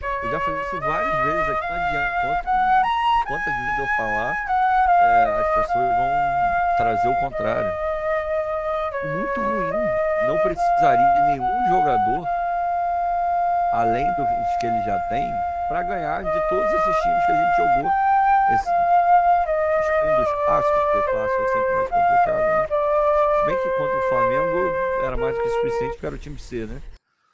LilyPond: \new Staff \with { instrumentName = "flute" } { \time 4/4 \tempo 4 = 74 cis''4 dis''4 f''4 fis''8 ais''8 | gis''4. fis''8 f''8 dis''8 f''4~ | f''4 dis''2 cis''4 | dis''4 f''4 fis''4 f''4~ |
f''1 | dis''4 f''4 g''4 f''4 | dis''4 d''4 c''4 f''8 dis''8 | d''4 c''2 ais'4 | }